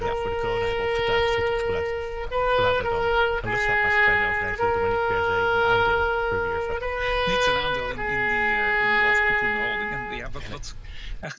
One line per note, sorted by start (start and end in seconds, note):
0.00 2.26 A#4
2.31 2.84 B4
2.84 3.40 A#4
3.45 4.58 G#4
4.58 6.81 A#4
6.81 7.94 B4
7.97 10.23 G#4